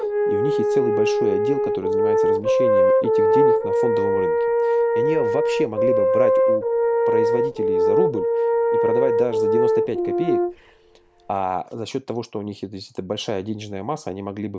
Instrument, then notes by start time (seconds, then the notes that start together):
horn
0.00 G#4
1.82 A4
2.44 C5
3.03 A4
3.61 A#4
5.74 C5
6.61 A#4
7.55 A4
8.13 A#4
9.29 A4
9.93 F4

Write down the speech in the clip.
И у них есть целый большой отдел, который занимается размещением этих денег на фондовом рынке. И они вообще могли бы брать у производителей за рубль и продавать даже за 95 копеек, а за счет того, что у них есть эта большая денежная масса, они могли бы